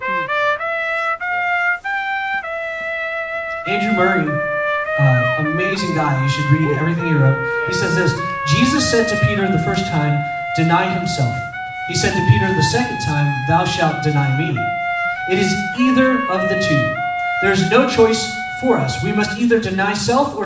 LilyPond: \new Staff \with { instrumentName = "trumpet" } { \time 4/4 \tempo 4 = 99 c''8 d''8 e''4 f''4 g''4 | e''2 f''4 d''4 | dis''4 d''8 c''2 ais'8~ | ais'4. cis''4 dis''4 f''8~ |
f''2. fis''4 | a''4 gis''2 fis''4 | f''4 fis''4 cis''4 dis''4 | f''4 fis''2. | }